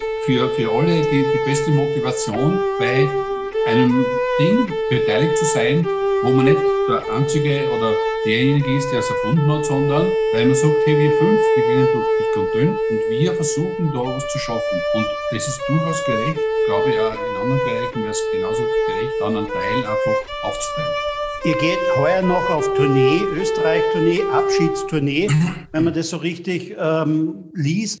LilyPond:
\new Staff \with { instrumentName = "violin" } { \time 4/4 \tempo 4 = 77 a'2. g'4~ | g'8 a'8 b'4 a'4. g'8~ | g'4 a'2 b'4 | a'1~ |
a'2 d''2 | cis''4 a'4 b'4 a'4~ | a'4 b'8 c''8 d''4. c''8~ | c''8 b'8 g'4 a'4 g'4 | }